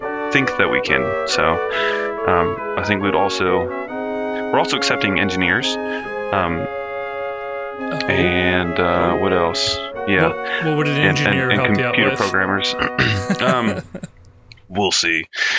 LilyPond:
<<
  \new Staff \with { instrumentName = "trumpet" } { \time 4/4 \tempo 4 = 139 d''2 e''4 d''4 | e''8 d''8 cis''4 b'4 cis''4 | dis''8 e''8 fis''2 f''4 | fis''4 gis''2 f''4~ |
f''2 gis''4 fis''4 | e''4 dis''4 e''4 fis''4~ | fis''4 dis''2.~ | dis''1 | }
  \new Staff \with { instrumentName = "horn" } { \time 4/4 a'4 b'4 cis''4 b'4~ | b'4 a'4 gis'4 fis'4~ | fis'4 gis'2. | ais'4 gis'4 c''4 cis''4~ |
cis''2 dis''2 | cis''4 c''4 cis''2~ | cis''4 b'2.~ | b'1 | }
  \new Staff \with { instrumentName = "trombone" } { \time 4/4 fis'2 g'4 fis'4 | e'2~ e'8 dis'8 cis'4 | b8 cis'8 dis'2 cis'4~ | cis'4 dis'4 gis'2~ |
gis'1~ | gis'2. fis'4~ | fis'1~ | fis'1 | }
  \new Staff \with { instrumentName = "tuba" } { \time 4/4 d'4 b4 ais4 b8 a8 | gis4 a4 gis4 ais4 | b4 c'2 cis'4 | ais4 c'4 gis4 cis'4~ |
cis'2 c'2 | cis'4 gis4 cis'4 ais4~ | ais4 b2.~ | b1 | }
>>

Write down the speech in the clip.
think that we can. So um, I think we'd also we're also accepting engineers. Um, oh. And uh, oh. what else? Yeah. What, what would an engineer and, and, and help you out with? Computer programmers. um, we'll see.